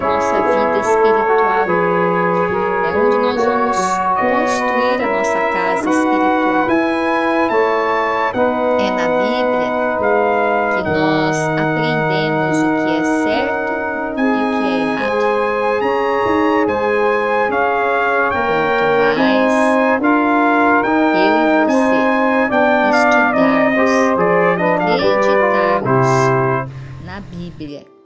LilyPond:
<<
  \new Staff \with { instrumentName = "trumpet" } { \time 4/4 \tempo 4 = 72 cis''1~ | cis''4 dis''4 e''4 fis''4 | gis''4 a''4 fis''2 | f''4 fis''2.~ |
fis''4 gis''2 ais''4 | gis''4 f''4 g''4 gis''4 | f''4 g''4 gis''4 g''8 f''8 | dis''4 d''8 dis''16 f''16 d''4 c''4 | }
  \new Staff \with { instrumentName = "saxophone" } { \time 4/4 gis'4 a'4 b'4 ais'8 b'8 | cis''4. b'8 ais'4 b'4~ | b'4 cis''4 b'2~ | b'4 ais'2.~ |
ais'4 gis'4 c''4 cis''4 | c''4 cis''2 c''4 | ais'2 c''4 d''4~ | d''8 c''4 b'16 a'16 b'4 g'4 | }
  \new Staff \with { instrumentName = "trombone" } { \time 4/4 e'4. fis'8 gis'2 | fis'2 e'4 fis'4 | e'2 dis'2~ | dis'1~ |
dis'2 gis'2~ | gis'2 ais'4 dis'4 | f'4 dis'2 d'4 | dis'8 g'8 gis'8 d'8 g'8 f'8 e'4 | }
  \new Staff \with { instrumentName = "tuba" } { \time 4/4 cis'8 b8 a4 f4 fis8 gis8 | ais8 fis8 b4 cis'4 dis'4 | e'4 a4 b2 | gis4 dis2 dis'4 |
cis'4 c'4 gis4 cis'8 dis'8 | gis4 cis'4 ais4 c'4 | d'4 dis'4 c'4 b4 | c'4 f4 g4 c4 | }
>>